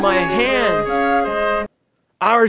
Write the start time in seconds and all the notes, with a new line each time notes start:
0.00 C#3 F4 C#5 G#5
0.24 F#4
0.42 G#3 G#4 C5 D#5
0.84 C#4 C#5 F5
1.23 G#3 C5 D#5